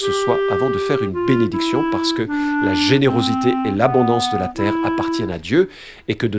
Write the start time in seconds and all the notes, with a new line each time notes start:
0.00 G4
1.11 F4
1.49 E4
2.25 D4
3.01 C4
3.78 B3
4.54 E4